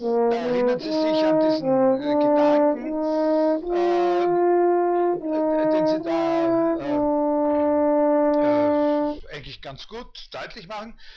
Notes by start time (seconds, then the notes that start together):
0.00 A#3
0.39 B3
0.80 D#4
1.60 C4
1.98 D4
2.81 D#4
3.61 F4
5.20 D#4
5.99 E4
6.79 D4